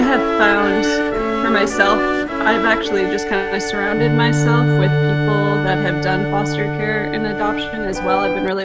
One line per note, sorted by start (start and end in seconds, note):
0.00 0.55 C#4
0.00 0.57 E4
0.00 1.42 A4
0.00 0.56 E5
0.55 1.12 D4
0.55 1.13 D4
0.55 1.10 F#5
1.10 1.69 A3
1.10 1.67 E5
1.17 1.71 C#4
1.43 1.70 G4
1.69 2.25 B3
1.69 2.27 D4
1.69 2.27 F#4
1.69 2.26 D5
2.26 2.83 C#4
2.26 2.81 E4
2.26 7.93 A4
2.26 2.84 E5
2.81 8.47 D4
2.81 3.96 D4
2.81 7.93 F#5
3.96 7.34 D3
7.34 7.91 D4
7.93 8.48 B3
7.93 8.48 B4
7.93 8.48 G5